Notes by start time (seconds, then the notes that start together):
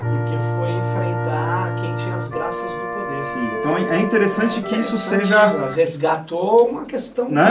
0.00 A#2 D4 F4 A#4
2.30 A#3 F4 A#4 D5
3.50 A3
4.60 G3 G4 E5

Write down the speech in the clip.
Porque foi enfrentar quem tinha as graças do poder. Sim, então é interessante que isso Interessante, seja Resgatou uma questão Né?